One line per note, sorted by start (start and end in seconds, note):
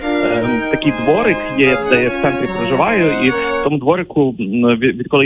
0.00 0.40 D4
0.00 0.42 F4
0.00 0.82 A#4
0.00 0.41 F5
0.40 0.81 D#4
0.40 1.62 D#4
0.40 0.83 G5
0.82 1.62 G#3
0.82 1.62 C5
0.82 1.64 G#5
1.62 2.03 C#3
1.62 1.83 C#4
1.62 2.02 G#4
1.62 1.84 F5
1.85 2.06 D#4
1.85 2.05 F#5
2.02 2.46 C#4
2.02 2.46 F4
2.02 2.84 C#5
2.02 2.43 G#5
2.43 2.86 F#3
2.43 2.62 F#4
2.43 2.84 A#5
2.62 2.83 F4
2.84 3.27 G#3
2.84 3.27 D#4
2.84 3.26 C5
2.84 3.04 G#5
3.06 3.67 F#5
3.26 3.67 A#3
3.26 3.67 C#4
3.26 3.67 C#5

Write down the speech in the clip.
ем, такий дворик є, де я в центрі проживаю, і в тому дворику, від- відколи